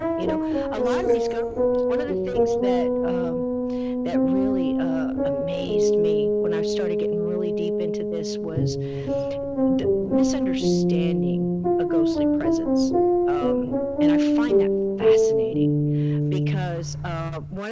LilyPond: \new Staff \with { instrumentName = "tuba" } { \time 4/4 \tempo 4 = 116 e'8 dis'8 cis'8 b8 ais4 b4 | fis8 ais8 b2. | c'2 cis'4 gis4~ | gis1~ |
gis8 cis4 cis'4 c'8 g8 c'8~ | c'8 f2 f'8 e'8 d'8 | e'8 c'8 f'4 b8 cis'8 d'4 | g4 a4 d2 | }